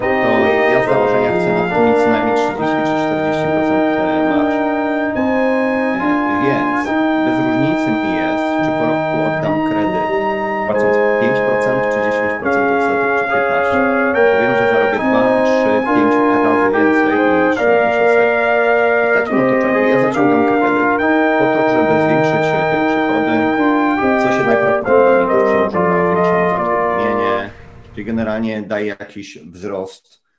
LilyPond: <<
  \new Staff \with { instrumentName = "trumpet" } { \time 4/4 \tempo 4 = 70 dis''4 f''2 g''4~ | g''2 gis''2 | g''2. ais''4~ | ais''8 gis''2 f''4.~ |
f''8 g''4 gis''2 g''8~ | g''8 f''2 dis''4 f''8~ | f''8 g''2.~ g''8~ | g''4 f''8 dis''8 d''8 dis''8 d''4 | }
  \new Staff \with { instrumentName = "horn" } { \time 4/4 g'4 c''8 gis'8 ais'2~ | ais'2 c''4 ais'4~ | ais'1~ | ais'8 c''2 gis'4 cis''8~ |
cis''4. c''4 ais'4. | c''8 d''2 c''4 ais'8~ | ais'1 | dis''8 d''8 c''8 ais'8 a'4 ais'4 | }
  \new Staff \with { instrumentName = "trombone" } { \time 4/4 dis'2 d'4 dis'4~ | dis'2. f'4 | dis'1~ | dis'2~ dis'8 cis'4 gis'8~ |
gis'8 ais'4 dis'4 f'4 g'8 | gis'8 ais'2 g'8 gis'8 g'8 | f'8 dis'2. f'8 | g'4 c'4 f'2 | }
  \new Staff \with { instrumentName = "tuba" } { \time 4/4 c'8 ais8 gis8 f8 ais4 dis4 | dis'4 d'4 c'4 d'4 | dis'2 dis4 dis'8 fis16 g16~ | g8 gis2 cis'4. |
c'8 ais4 c'4 d'4 dis'8~ | dis'8 ais2 c'4 d'8~ | d'8 dis'4 dis4 dis'4 d'8 | c'8 ais8 a8 g8 f4 ais4 | }
>>